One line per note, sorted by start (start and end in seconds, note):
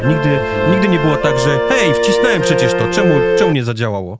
0.00 1.21 A3
0.00 3.53 F4
0.00 1.18 C5
0.00 1.76 C5
1.19 2.37 A#3
1.19 2.37 D5
1.76 2.93 A#4
2.37 3.53 F3
2.37 3.53 C5
2.95 3.53 A4